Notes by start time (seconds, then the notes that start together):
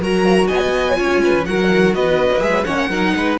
0.00 F#3 F#4 A#4 A#5
0.47 B3 D#5 G#5
0.94 C#4 F4 C#5
1.23 B4
1.45 F#3 F#4 A#4 F#5
1.94 B3 B4 D#5
2.32 A#3
2.39 G#3 G#4 E5
2.64 A#3 C#4 C#5 F#5
2.88 F#3 D#4 A#4
3.15 G#3 B4